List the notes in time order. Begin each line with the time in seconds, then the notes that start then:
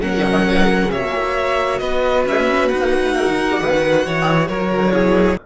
0.00 F#3 C#4 A#4 F#5
0.90 A#3 F#4 C#5 E5
1.78 B3 B4 D#5
2.25 C#4 E5
2.68 D#4 F#5
3.15 A#4
3.60 D#3 B4
4.06 E3 C#5
4.48 F#3 A#4 C#5
4.92 E4 G#4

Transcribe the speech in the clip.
Sí, y aparte de tu... Pues, ¿realmente quién sabía quién era Luisito Rey? Antes de que saliera la novela.